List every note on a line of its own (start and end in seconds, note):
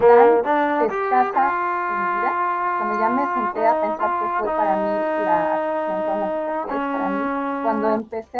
0.00 0.43 A#3
0.44 0.88 D4
0.89 1.33 G4
1.34 3.55 F4
3.55 3.99 D#4
3.99 4.43 F4
4.46 6.68 D#4
6.69 8.00 C#4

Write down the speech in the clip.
tan escasa en mi vida, cuando ya me senté a pensar qué fue para mí la atracción romántica, que es para mí, cuando empecé